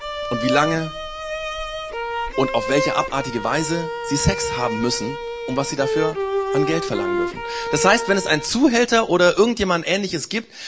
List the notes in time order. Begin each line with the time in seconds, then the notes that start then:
0.00 D5
0.77 D#5
1.91 A#4
2.32 C5
3.11 A#4
5.76 A4
6.14 G4
6.93 F4
7.35 A#4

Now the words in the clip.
und wie lange und auf welche abartige Weise sie Sex haben müssen und was sie dafür an Geld verlangen dürfen. Das heißt, wenn es einen Zuhälter oder irgendjemand ähnliches gibt,